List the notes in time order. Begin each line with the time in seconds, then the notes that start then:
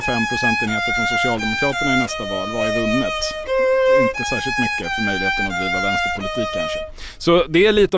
0.00 G#5
0.67 F5
1.38 G5
1.72 F5
2.07 D#5
3.46 C5
4.13 G#5
4.83 G5
5.49 F5
6.20 D#5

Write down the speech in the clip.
5 procentenheter från Socialdemokraterna i nästa val, vad är vunnet? Inte särskilt mycket för möjligheten att driva vänsterpolitik kanske. Så det är lite